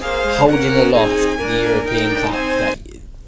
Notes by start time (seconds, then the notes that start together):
0.00 A#3 G#4 C5 F5
0.23 G#3
0.47 A#3 C#4 A#4 F#5
0.91 C4 D#4 G#4 G#5
1.37 A#3 D4 A#4
1.84 D#4 G5
2.08 D4
2.30 C4 C5 G#5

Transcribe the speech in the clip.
holding aloft the European Cup, that